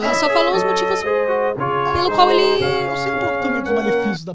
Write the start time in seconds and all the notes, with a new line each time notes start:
0.00 C#4 E4 D#5 E5
0.23 G#4 C#5
0.52 F#3 A4 D#5
1.02 G#3 G#4 C5
1.27 F#4
1.55 C#3 F4 G#4 C#5
2.06 G#3 D#4 C5
2.59 C#3 C#4 F5
3.15 C#4
3.40 C4
3.64 A#3 A#4 F#5